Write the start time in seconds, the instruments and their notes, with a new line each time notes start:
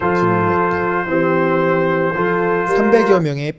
0.00 tuba F3, trombone F4, horn A4, trumpet C5
1.06 tuba E3, trombone C4, horn G4
2.13 tuba F3, trombone F4, horn A4
2.66 tuba G3, horn A#4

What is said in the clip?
분노했다. 300여 명의